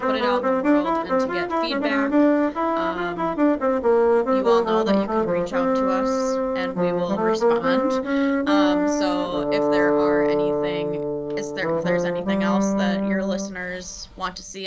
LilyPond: \new Staff \with { instrumentName = "bassoon" } { \time 4/4 \tempo 4 = 142 c'8 b8 c'8 d'8 e'8 c'8 f'8 e'8 | cis'16 d'16 cis'8 d'4 e'4 f'8 e'8 | d'8 c'8 ais4 c'8 ais8 a8 g8 | a8 f8 c'2. |
f8. g16 a8 ais8 c'4 cis'4 | d'2 d2~ | d2.~ d8 e8 | f4 g2. | }